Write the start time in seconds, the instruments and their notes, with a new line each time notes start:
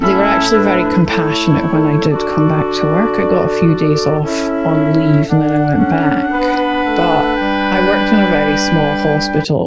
0.00 bassoon A2, clarinet C#4, oboe E4, flute A4
0.50 clarinet D4, flute B4
1.04 bassoon A3, clarinet E4, oboe A4, flute C#5
2.10 bassoon D3, clarinet F#4, flute D5
4.21 bassoon C#4, clarinet E4, flute E5
5.27 clarinet D4, bassoon D4, flute F#5
5.76 bassoon C#4
6.30 bassoon B3, oboe B4
6.84 bassoon A3
7.35 bassoon G3, flute G5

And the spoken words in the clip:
they were actually very compassionate when I did come back to work. I got a few days off on leave and then I went back. But I worked in a very small hospital.